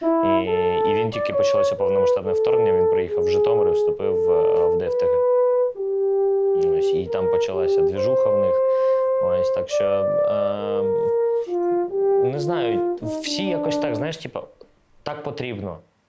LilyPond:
\new Staff \with { instrumentName = "horn" } { \time 4/4 \tempo 4 = 136 e'4 a'4. d''8 cis''4 | b'4 a'2 gis'4~ | gis'4 a'2 b'4~ | b'4 g'2. |
ais'4 g'4 c''2~ | c''2 d''2 | ais'2 f'4 g'4 | f'4. dis'8 d'2 | }